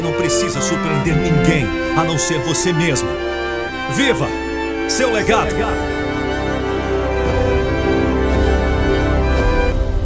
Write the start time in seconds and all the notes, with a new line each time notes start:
0.00 A#3 F4 A#4 D5
0.27 A3 D5
0.53 G3 G4 C5 E5
0.81 A#4
1.07 F3 C4 A4 F5
1.58 C4 E4 C5 G5
2.12 F4 A5
2.38 E4
2.64 D4 D5
2.91 C4
3.15 A#3 G5
3.68 C4 E4 C5
3.96 A#4
4.20 C#4 A4 A5
4.73 G5
5.26 D4 F#5
6.59 C#4
7.10 B3 B4 G5
7.64 C#4 E4 A4
8.17 D4 F#5
9.21 B3 B4 G5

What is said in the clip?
não precisa surpreender ninguém a não ser você mesmo. Viva seu legado! Seu legado.